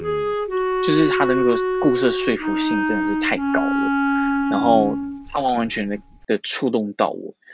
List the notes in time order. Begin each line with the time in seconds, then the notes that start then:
0.00 G#4
0.47 F#4
2.38 D#4
3.32 C#4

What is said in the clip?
嗯就是他的那个故事的说服性真的是太高了，然后他完完全全的触动到我。